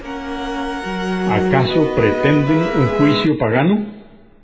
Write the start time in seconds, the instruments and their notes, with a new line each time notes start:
0.00 cello A#3, viola C#4, violin A#4 F#5
0.82 cello F#3, viola F#4
1.64 cello B3, violin B4 D#5
2.46 cello A#3, viola G#4, violin E5
2.85 cello G#3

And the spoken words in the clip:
¿Acaso pretenden un juicio pagano?